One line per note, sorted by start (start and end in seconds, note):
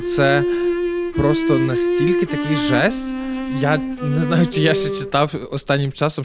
0.00 1.13 F4
1.14 1.69 E4
1.69 2.26 F4
2.28 2.83 D4
2.83 3.96 C4
3.98 4.52 B3
4.52 5.08 G3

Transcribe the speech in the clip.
це просто настільки такий жесть. Я не знаю, чи я ще читав останнім часом